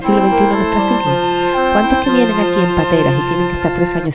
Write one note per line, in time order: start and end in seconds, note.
0.00 0.29 C4
0.00 1.02 E4
0.00 4.07 C5
0.00 0.52 G5
0.29 0.52 A#3
0.52 0.76 A3
0.52 1.53 A5
0.76 1.01 G3
1.03 1.54 F3
1.03 1.78 F4
1.53 2.05 C4
1.53 2.03 G5
1.78 2.04 E4
2.03 3.58 F3
2.03 4.08 F4
2.03 4.06 A5
3.58 4.08 F4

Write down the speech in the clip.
siglo XXI en nuestras islas? ¿Cuántos que vienen aquí en pateras y tienen que estar tres años